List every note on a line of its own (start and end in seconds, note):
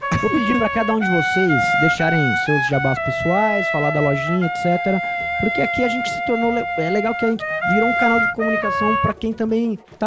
0.01 0.99 C#5
1.00 1.48 F#5
1.48 1.97 F5
1.98 2.46 F#5
2.46 2.70 G#5
2.72 2.96 F#5
2.96 4.40 E5
4.40 7.35 F5
7.39 7.61 D#5
7.61 8.34 F5
8.38 8.62 D#5
8.62 9.11 C#5